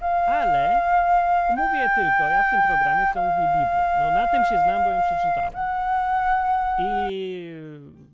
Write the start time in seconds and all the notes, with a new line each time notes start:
0.00 F5
1.55 G5
3.14 F5
5.53 F#5